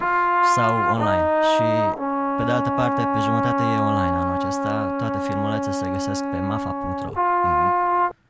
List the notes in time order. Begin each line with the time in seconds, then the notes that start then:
0.00 F4
1.00 D#4
1.96 C#4
7.15 F4